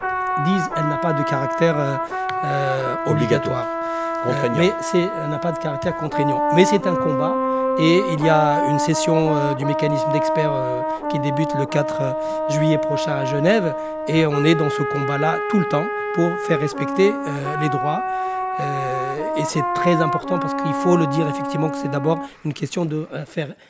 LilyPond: \new Staff \with { instrumentName = "trombone" } { \time 4/4 \tempo 4 = 86 fis'4 e'2 fis'4 | e'1~ | e'8. d'4 c'2 d'16~ | d'8. dis'8 d'8 dis'2 d'16~ |
d'8. dis'2.~ dis'16~ | dis'8 gis'2.~ gis'8 | cis'4 fis'2~ fis'8 dis'8 | f'4 cis'2. | }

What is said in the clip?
disent qu'elle n'a pas de caractère obligatoire. Contraignant. mais elle n'a pas de caractère contraignant. Mais c'est un combat et il y a une session euh, du mécanisme d'experts euh, qui débute le 4 euh, juillet prochain à Genève. Et on est dans ce combat-là tout le temps pour faire respecter les droits. et c'est très important parce qu'il faut le dire effectivement que c'est d'abord une question de, faire,